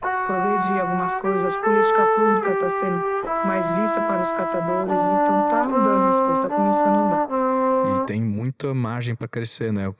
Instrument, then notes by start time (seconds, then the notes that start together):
trombone
0.03 F#4
1.24 G4
1.63 A4
2.42 G4
3.25 E4
4.87 D4
5.70 C4
6.48 D4
7.29 C4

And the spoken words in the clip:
a progredir algumas coisas, a política pública está sendo mais vista para os catadores, então está andando as coisas, está começando a andar. E tem muita margem para crescer, né?